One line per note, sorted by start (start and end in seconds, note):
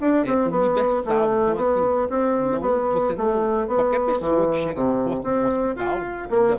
0.00 0.26 D4
0.26 0.50 C4
0.50 1.03 B3
1.05 1.56 A3
1.56 2.08 B3
2.09 2.61 C4
2.61 3.13 B3
3.17 3.67 A3
3.67 4.20 B3
4.20 4.72 E3
4.74 5.23 C3
5.23 5.76 C4
5.76 6.28 F4
6.30 6.56 A#3